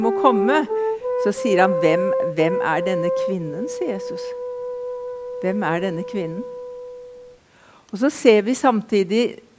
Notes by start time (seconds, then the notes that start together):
0.00 G4
0.66 A4
1.01 B4
1.35 C5
2.36 B4
2.70 C5
3.37 B4